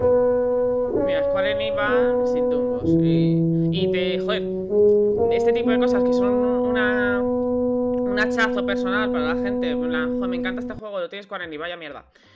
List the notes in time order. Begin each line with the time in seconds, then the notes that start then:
0.00 B3
0.95 C#4
1.87 B3
2.83 E3
3.75 F#3
4.69 G#3
5.17 A#3
5.63 B3